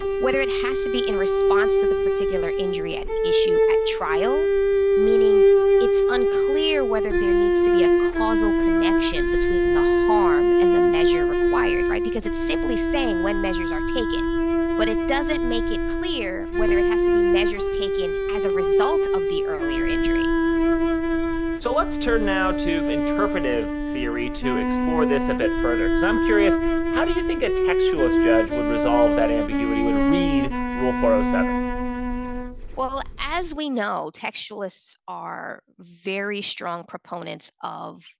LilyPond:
\new Staff \with { instrumentName = "viola" } { \time 4/4 \tempo 4 = 59 g'2. a'4 | g'2. f'4 | e'4 f'2. | e'1~ |
e'16 f'4 g'2 e'8.~ | e'4~ e'16 d'2~ d'8. | b4 e'2 fis'8 e'8 | d'4 cis'4 b2 | }